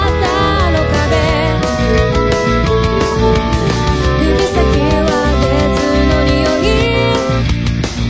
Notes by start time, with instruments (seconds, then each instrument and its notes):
0.00 tuba E4, trombone G#4, horn B4, trumpet E5
0.28 tuba D#4
0.53 tuba C#4, horn C#5
0.77 tuba B3
1.03 tuba A#3, trombone F#4
1.59 tuba B3, horn B4, trumpet D#5
1.84 tuba A3
2.09 tuba G#3, trombone E4, trumpet E5
2.64 tuba A3, horn A4, trumpet C#5
2.90 tuba G3
3.17 tuba F#3, trombone A3, trumpet D5
3.46 tuba E3
3.59 horn G4
3.71 tuba D3, trombone D4, horn F#4
3.98 trombone C4
4.24 tuba G3, trombone B3, horn G4
4.52 tuba A3, trombone C4
4.77 tuba B3, trombone D4
5.03 tuba G3, trombone B3
5.28 trombone C4, tuba C4, trumpet E5
6.90 trombone G4, horn C5